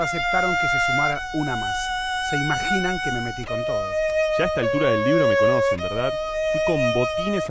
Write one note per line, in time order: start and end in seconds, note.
0.00 1.14 F5
1.14 3.45 F#5
3.47 4.62 D#5
4.62 5.77 C#5
5.77 7.48 D#5